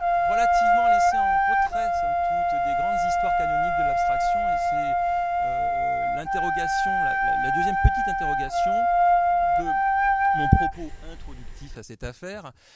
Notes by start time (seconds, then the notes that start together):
0.00 F5
1.11 G5
1.71 F5
6.24 G5
8.48 F5
9.61 G5